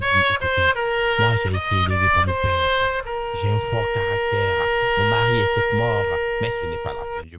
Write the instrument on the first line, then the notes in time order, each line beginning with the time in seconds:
oboe
0.00 C#5
0.40 C5
0.74 A#4
1.53 D#5
1.90 D5
2.26 C5
3.05 A#4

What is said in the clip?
dit, écoutez, moi j'ai été élevé par mon père. J'ai un fort caractère. Mon mari est cette mort, mais ce n'est pas la fin du